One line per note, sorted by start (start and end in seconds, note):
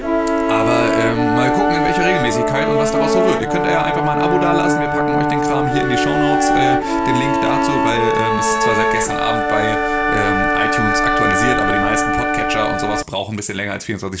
0.00 1.13 C#4
0.00 1.12 E4
0.00 7.92 A4
0.00 1.14 E5
1.12 2.82 D4
1.12 2.27 D4
1.12 2.28 F#5
2.28 3.41 A3
2.28 3.40 E5
2.85 3.42 C#4
3.40 5.67 D3
3.40 5.68 D4
3.40 6.23 F#5
5.68 6.81 D4
5.68 6.82 F#4
6.25 6.80 G5
6.80 7.93 C#4
6.80 7.94 E4
6.80 9.05 A5
7.92 9.06 A3
7.92 13.03 A4
7.92 9.05 C#5
9.05 13.03 D4
9.05 13.03 D5
9.05 13.01 F#5